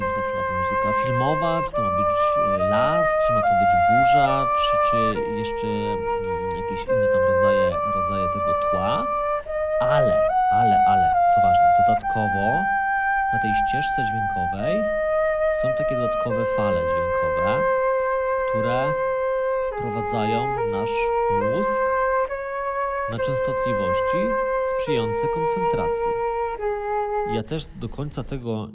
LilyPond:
\new Staff \with { instrumentName = "flute" } { \time 4/4 \tempo 4 = 70 c''2 d''4 dis''4 | f''4 d''4 ais'2 | c''4 d''2 dis''4 | fis''4 f''4 g''2~ |
g''4 dis''2 c''4~ | c''2. gis'4 | ais'4 c''4 cis''4 c''4~ | c''4 ais'2 gis'4 | }